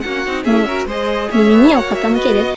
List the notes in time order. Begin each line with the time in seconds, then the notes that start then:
0.00 A#3 F#4 F#5
0.07 C#4
0.25 C4 D#4
0.43 C#4 E4 G#4 E5
0.66 F#4 A#4
0.85 G#3 G#4 C5 D#5
1.30 C#4 C#5 E5
1.52 B3
1.73 A#3 F#4 F#5
1.94 E5
2.14 B3 B4 D#5
2.38 D#5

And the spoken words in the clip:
のに耳を傾ける。